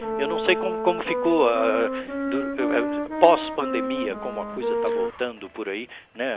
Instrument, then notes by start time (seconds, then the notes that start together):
bassoon
0.00 A3
1.04 B3
1.52 C4
2.07 C#4
2.56 D4
3.09 D#4
3.59 C4
4.09 G#3
4.60 A#3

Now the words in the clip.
é, Eu não sei como, como ficou eh, pós-pandemia, como a coisa está voltando por aí, né?